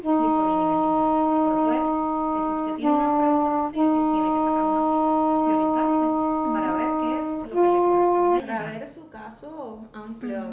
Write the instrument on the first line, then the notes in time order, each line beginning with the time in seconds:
saxophone
0.00 D#4
2.78 D4
3.71 D#4
7.49 F4